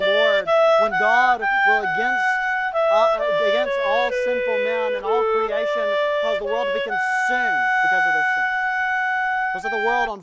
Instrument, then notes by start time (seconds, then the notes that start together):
clarinet
0.00 D5
0.45 E5
0.90 F#5
1.40 G5
1.81 F#5
2.73 E5
3.18 D5
3.65 C#5
4.10 B4
5.03 A4
5.49 D5
6.44 C#5
6.88 F#5
9.62 G5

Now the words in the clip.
Lord, when God will against uh, uh, against all sinful men and all creation, cause the world to be consumed because of their sin. He'll set the world on